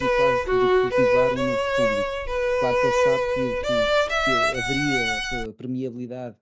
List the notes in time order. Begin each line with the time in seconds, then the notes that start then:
0.00 B4
0.46 F#4
0.90 B4
1.36 C#5
2.26 B4
3.63 D5
4.09 E5
4.54 F#5